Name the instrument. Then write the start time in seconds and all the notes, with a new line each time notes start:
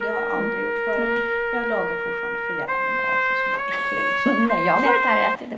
trumpet
0.00 A#4
2.67 C5
3.57 C#5
4.48 C5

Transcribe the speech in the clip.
Det har jag aldrig gjort förut. Nej. Jag lagar fortfarande för jävla mat som är äcklig liksom. Nej, jag har varit här och ätit.